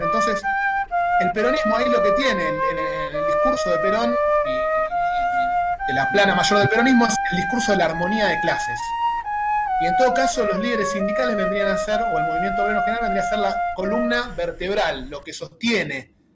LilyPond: \new Staff \with { instrumentName = "flute" } { \time 4/4 \tempo 4 = 135 d''4 g''4 f''4 dis''4 | d''4 c''2 d''4 | dis''4 d''4 dis''4 f''4~ | f''4 g''2.~ |
g''4.~ g''16 gis''2 ais''16~ | ais''8. gis''4 fis''4 f''8 dis''8 cis''16~ | cis''8. dis''2 f''4~ f''16~ | f''2. dis''4 | }